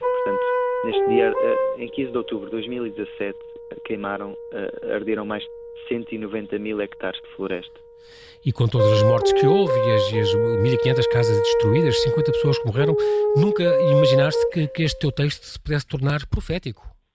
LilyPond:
\new Staff \with { instrumentName = "horn" } { \time 4/4 \tempo 4 = 132 b'2 g'4 c''4 | ais'1~ | ais'1~ | ais'1~ |
ais'2.~ ais'16 c''8.~ | c''16 g'4 c''4 ais'4.~ ais'16~ | ais'1 | gis'2 c''4. ais'8 | }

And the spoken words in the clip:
Portanto, neste dia, uh, em 15 de outubro de 2017, uh, queimaram, uh, arderam mais de 190 mil hectares de floresta. E com todas as mortes que houve e as, e as 1.500 casas destruídas, 50 pessoas que morreram, nunca imaginaste que, que este teu texto se pudesse tornar profético?